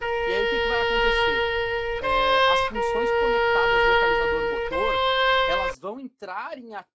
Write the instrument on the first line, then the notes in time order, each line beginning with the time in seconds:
oboe
0.01 A#4
2.02 C5
2.74 A#4
4.71 C5